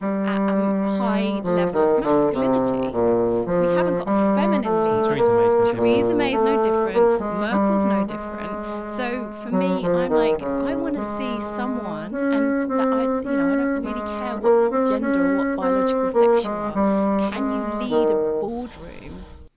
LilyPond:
\new Staff \with { instrumentName = "bassoon" } { \time 4/4 \tempo 4 = 104 g2~ g8 f8 dis8 d8 | c4 ais,4 f4 g4 | a4 ais4 ais,4 a4 | ais8 gis8 g4 gis2~ |
gis8 fis8 f8 dis8 cis4 gis4~ | gis4 cis'4 c'4 cis'4 | gis4 ais8 c'8 cis'4 c'4 | ais8 gis8 g4 gis4 dis4 | }